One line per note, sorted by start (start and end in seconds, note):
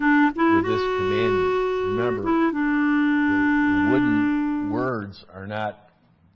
0.00 0.30 D4
0.35 0.62 E4
0.62 2.20 F#4
2.22 2.51 E4
2.51 4.88 D4